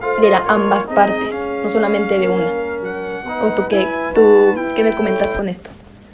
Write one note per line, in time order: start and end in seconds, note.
0.00 0.44 A3
0.00 0.86 F4
0.00 0.44 C5
0.00 0.22 F5
0.22 0.43 D#5
0.44 0.88 A#3
0.44 0.88 A#4
0.44 0.88 C#5
0.86 1.30 C4
0.86 1.29 D#4
0.86 2.16 G#4
0.86 1.31 D#5
1.30 2.17 C#4
1.30 3.26 C#4
1.30 2.83 F5
2.16 2.81 A#3
2.16 3.24 A#4
2.81 3.24 F#3
2.81 3.70 F#5
3.24 3.67 B3
3.24 3.71 D#4
3.24 4.98 B4
3.70 4.11 E4
3.70 4.14 E4
3.70 4.13 G#5
4.11 4.54 D#4
4.11 4.56 F#4
4.11 4.56 A5
4.54 4.98 E4
4.54 5.43 E4
4.54 5.43 G5
4.98 5.43 A3
4.98 5.41 C#5